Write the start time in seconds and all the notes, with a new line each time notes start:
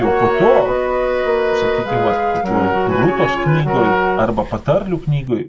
0.00 A#3 F#4 C#5 F#5
0.33 E5
0.64 B3 B4 D#5
1.24 A#3
1.84 G#3 G#4 F5
2.42 F#3 C#4 A#4 F#5
2.71 F#4
2.88 B4 G#5
3.03 C#3 C#5
3.32 F4
3.46 B4
3.62 F#3 F#4 A#4 F#5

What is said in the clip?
jau po to, sakykime, kokioj Rūtos knygoj arba patarlių knygoj,